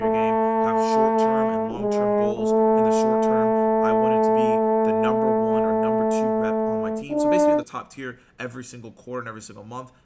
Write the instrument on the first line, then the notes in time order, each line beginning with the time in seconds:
horn
0.00 A3
1.77 G#3
2.36 A3
7.09 D4